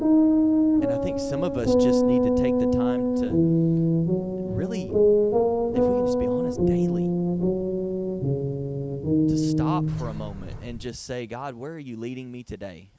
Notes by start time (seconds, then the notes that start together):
0.00 D#4
0.79 C#4
1.65 B3
3.30 E3
4.06 F#3
4.92 G#3
5.32 A#3
5.74 B3
6.58 F3
7.41 F#3
8.21 C#3
9.03 D#3